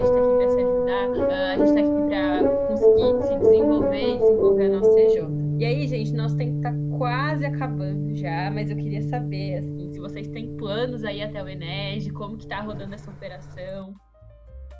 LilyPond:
\new Staff \with { instrumentName = "tuba" } { \time 4/4 \tempo 4 = 150 b2. cis'4 | d'2 cis'4 a8 b8 | cis'8 a8 d'8 cis'8 b8 a8 g4 | a4 d2.~ |
d1~ | d1~ | d1~ | d1 | }